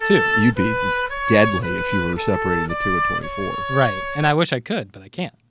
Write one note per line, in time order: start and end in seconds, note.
0.00 0.53 A4
0.56 1.09 B4
1.09 1.61 C#5
1.61 2.15 B4
2.16 2.68 A4
2.68 3.22 D5
3.22 4.30 C#5